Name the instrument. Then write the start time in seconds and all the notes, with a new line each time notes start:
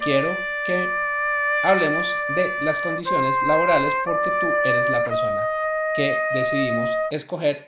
trumpet
0.00 D5
3.05 C5
4.06 D5
5.09 D#5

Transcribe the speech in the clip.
quiero que hablemos de las condiciones laborales porque tú eres la persona que decidimos escoger